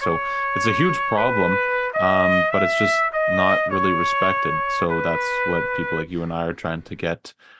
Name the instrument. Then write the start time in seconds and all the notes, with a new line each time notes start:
trumpet
0.00 C#5
1.17 B4
1.93 D#5
2.51 E5
3.12 D#5
3.70 C#5
4.88 B4